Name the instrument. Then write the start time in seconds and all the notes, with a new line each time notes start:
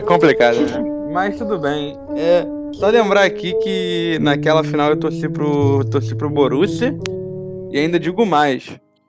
tuba
0.00 A3
0.71 D4
1.38 C#4
2.07 D4
2.78 G#3
3.48 A3
4.19 D3
4.87 E3
5.60 A2
6.28 D3
6.63 E3
6.99 F#3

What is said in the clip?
complicado, né? Mas tudo bem. É, só lembrar aqui que naquela final eu torci pro, torci pro Borussia. E ainda digo mais.